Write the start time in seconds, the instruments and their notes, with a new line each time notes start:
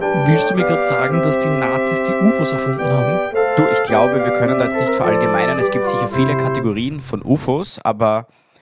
0.00 tuba G3, trombone D4, horn B4, trumpet G5
0.28 tuba A3, horn C#5
0.53 tuba B3, trombone G4, horn D5, trumpet F5
1.08 tuba C4, horn C5, trumpet E5
2.78 tuba B3, horn D5, trumpet G5
3.31 tuba A3, trombone A4, horn C5, trumpet F5
3.86 tuba B3, trombone G4, horn D5, trumpet G5
4.18 trumpet F5
4.43 tuba C4, trumpet E5
4.72 trombone A4, horn C5
4.86 trombone A#4
5.02 tuba F3, trombone A4, trumpet D5
5.55 tuba G3, trombone G4, horn B4
5.83 trombone F4
6.09 tuba C3, trombone E4, horn G4, trumpet C5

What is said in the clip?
Willst du mir gerade sagen, dass die Nazis die UFOs erfunden haben? Du, ich glaube, wir können da jetzt nicht verallgemeinern. Es gibt sicher viele Kategorien von UFOs, aber